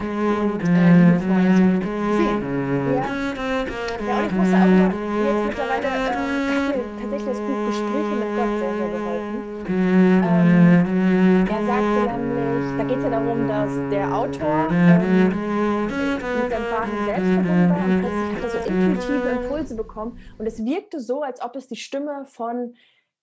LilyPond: \new Staff \with { instrumentName = "cello" } { \time 4/4 \tempo 4 = 98 gis4 f4 fis4 gis4 | cis4 cis'8 c'8 ais8 gis8 fis4 | gis4 ais8 c'8 cis'4 gis4~ | gis2.~ gis8. fis16~ |
fis8. f4 fis4 gis4 cis16~ | cis2.~ cis8 dis8 | f8 fis8 gis4 cis'8 b8 ais8 gis8 | fis8 f8 fis8 gis8 ais8 fis8 b4 | }